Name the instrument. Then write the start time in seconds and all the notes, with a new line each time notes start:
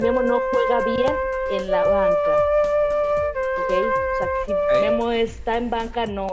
flute
0.00 C5
1.66 D5
3.34 C5
4.47 D5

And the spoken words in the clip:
Memo no juega bien en la banca. ¿Ok? O sea, que si. Memo está en banca no,